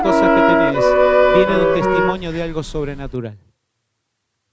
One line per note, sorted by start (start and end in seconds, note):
0.00 0.74 C#4
0.00 0.71 E4
0.00 0.73 A#4
0.00 0.73 E5
0.73 1.45 B3
0.73 1.44 F#4
0.73 1.79 B4
0.73 1.45 D5
1.45 1.79 E3
1.45 1.78 G4
1.45 2.16 C#5
1.78 2.14 F#3
1.78 2.14 F#4
1.78 2.15 A#4